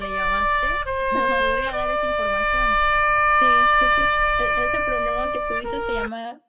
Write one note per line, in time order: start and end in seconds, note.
0.00 0.85 D5
0.85 1.72 C5
1.72 5.63 D5
5.64 6.07 A#4